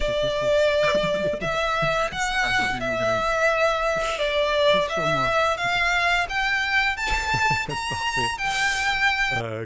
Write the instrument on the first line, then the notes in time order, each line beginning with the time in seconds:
violin
0.00 D5
1.40 E5
2.12 F#5
2.80 E5
4.18 D5
4.89 E5
5.57 F5
6.29 G5
6.96 A5
7.69 A#5
8.38 G5